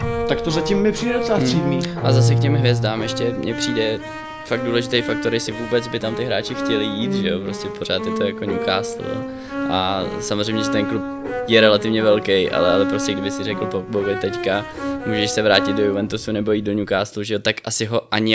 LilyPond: \new Staff \with { instrumentName = "double bass" } { \time 4/4 \tempo 4 = 120 ais4 dis4 ais4 f4 | ais,2 c'4 d'4 | dis'4 c'4 d'4 dis'4 | gis4 cis'4 g4 gis4 |
a4 ais4 c'4 cis'4 | gis4 cis'4. b8 a8 gis8 | fis4 cis'2 fis4 | fis'8 f'8 dis'8 cis'8 b4 cis'4 | }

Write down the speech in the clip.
tak to zatím mi přijde docela střídmý. A zase k těm hvězdám ještě mně přijde fakt důležitý faktor, jestli vůbec by tam ty hráči chtěli jít, že jo, prostě pořád je to jako Newcastle. A samozřejmě, že ten klub je relativně velký, ale, ale prostě kdyby si řekl Pogbovi teďka, můžeš se vrátit do Juventusu nebo jít do Newcastle, že jo, tak asi ho ani